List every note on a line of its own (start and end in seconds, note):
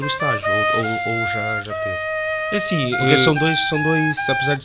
0.01 0.19 C5
0.19 0.40 D5
0.42 0.82 D#5
0.82 1.66 F5
1.69 2.91 D#5
2.91 3.32 F5
3.34 3.73 G5
3.73 4.15 G#5
4.16 4.56 G5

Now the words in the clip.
o estágio, ou, ou, ou já, já teve? É assim, porque são dois, são dois, apesar de